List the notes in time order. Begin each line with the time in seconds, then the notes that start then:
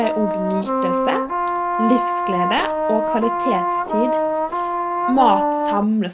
0.00 D#4
0.64 C4
1.28 F4
2.58 D#4
3.21 F4
3.89 D#4
4.50 F4
5.15 D4